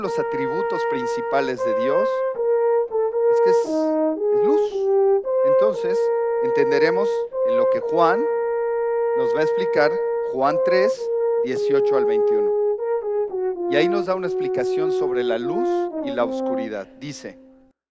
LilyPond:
\new Staff \with { instrumentName = "horn" } { \time 4/4 \tempo 4 = 115 ais'2. c''4~ | c''8 ais'4 a'8 ais'4 dis'4 | gis'4 g'4 c''4 ais'4~ | ais'2 c''4 ais'4~ |
ais'1 | c''4 ais'4 gis'2~ | gis'8 ais'8 gis'8 fis'8 f'4 fis'4~ | fis'4. f'4 dis'16 cis'16 c'4 | }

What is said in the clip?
los atributos principales de Dios es que es, luz. Entonces, entenderemos en lo que Juan nos va a explicar, Juan 3, 18 al 21. Y ahí nos da una explicación sobre la luz y la oscuridad. Dice,